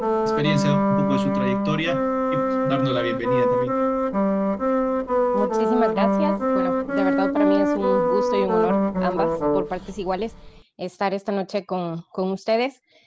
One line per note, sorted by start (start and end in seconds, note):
0.00 0.42 A3
0.42 1.80 G3
1.84 3.21 C4
3.22 3.66 B3
3.66 4.11 C4
4.12 4.57 G3
4.58 5.03 C4
5.07 5.48 B3
5.48 5.94 A3
5.94 6.38 G3
6.38 6.84 C4
6.87 7.33 C#4
7.33 7.79 D4
7.80 8.47 B3
8.47 8.67 A3
8.67 8.90 G3
8.94 9.14 F#3
9.14 9.37 E3
9.39 9.62 D3